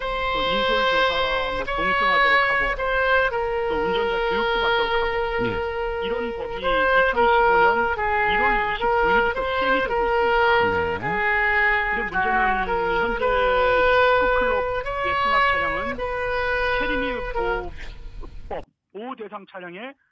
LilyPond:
\new Staff \with { instrumentName = "oboe" } { \time 4/4 \tempo 4 = 109 c''2. cis''4~ | cis''4 c''4 ais'2~ | ais'1 | c''4 ais'4. gis'4. |
ais'4 c''4 ais'2 | gis'2 fis'4 ais'4 | b'2. cis''4~ | cis''4 b'2~ b'8 ais'8 | }